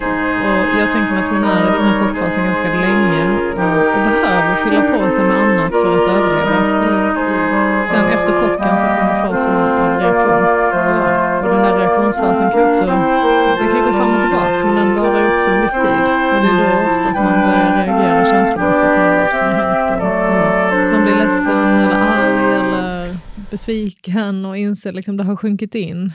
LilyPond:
<<
  \new Staff \with { instrumentName = "flute" } { \time 4/4 \tempo 4 = 84 c''4. cis''8 dis''8 cis''8 c''4 | ais'2. c''4 | d''4 dis''4 c''4 d''4 | dis''4 c''4 d''4 c''4 |
d''4 f''4 g''4 a''4~ | a''4 g''2 a''4 | g''4 f''4 d''4 e''4 | d''4 c''4 b'4 c''4 | }
  \new Staff \with { instrumentName = "oboe" } { \time 4/4 gis'2 ais'4 gis'4~ | gis'4 g'2 a'4 | ais'2 gis'2 | g'4 f'2.~ |
f'2 c''4. ais'8 | c''8 a'8 d''4 c''2 | b'4 a'4 g'2 | a'2 g'2 | }
  \new Staff \with { instrumentName = "clarinet" } { \time 4/4 dis'1 | f'4 dis'2. | f'4 dis'2 gis8 f'8 | ais4 c'4 ais4 a4 |
ais4 c'8 d'8 e'4 f'4~ | f'2 e'4 f'8 e'8 | d'4 c'4 d'4 c'4 | a4 d'2 dis'4 | }
  \new Staff \with { instrumentName = "bassoon" } { \time 4/4 gis,4 gis4 g4 gis4 | cis4 dis4 dis'8 d'8 c'4 | ais8 gis8 g4 gis8 g8 f4 | g4 a4 ais4 f4 |
ais4 a8 ais8 c'8 ais8 a8 g8 | f4 ais4 c'4 f4 | g4 a4 b4 c'4 | fis2 g4 c4 | }
>>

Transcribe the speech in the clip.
Och Jag tänker mig att hon är i den här chockfasen ganska länge och, och behöver fylla på sig med annat för att överleva. Mm. Mm. Sen efter chocken så kommer fasen av reaktion. Ja. Och den där reaktionsfasen kan också det kan gå fram och tillbaka, men den varar också en viss tid. Och det är mm. då oftast man börjar reagera känslomässigt med vad som har hänt. Och mm man blir ledsen eller arg eller besviken och inser liksom det har sjunkit in.